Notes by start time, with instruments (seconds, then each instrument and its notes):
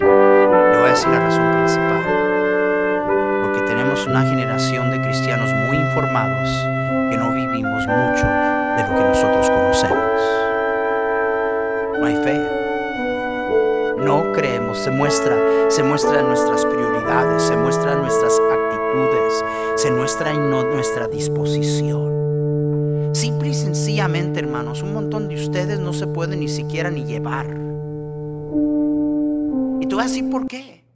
0.00 tuba G3, trombone B3, horn D4, trumpet G4
0.48 tuba F#3, trumpet A4
1.00 tuba E3, trombone E4, horn G4, trumpet C5
2.02 tuba F#3, trombone D4, horn A4
3.05 tuba G3, horn G4, trumpet B4
4.05 tuba C3, trombone C4, trumpet E5
6.87 tuba C4
7.62 trumpet F5
7.86 tuba B3, trombone D4, trumpet G5
8.88 tuba C4, trombone D#4, horn B4
9.92 tuba C#4, trombone E4, horn A4
11.93 tuba D4, trombone D4, trumpet F#5
12.46 tuba C#4
12.96 tuba B3, horn B4
13.48 tuba A3
13.97 tuba G3, trumpet E5
14.99 tuba A3, trombone C#4, horn A4
16.01 tuba B3, trombone D4, trumpet D5
17.03 tuba E3, trombone E4, horn G#4
18.05 tuba A3, horn A4, trumpet C#5
21.10 tuba D3, trombone D4, trumpet F#5
28.51 tuba D4
29.50 tuba C4